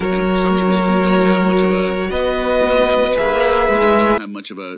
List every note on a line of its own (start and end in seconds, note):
0.00 2.09 F#3
0.00 3.15 F#4
0.00 2.07 A#4
0.00 2.11 C#5
2.10 3.16 B3
2.10 4.18 B4
2.10 3.16 D#5
3.15 3.68 A#3
3.15 4.18 G#4
3.15 4.18 E5
3.68 4.18 G#3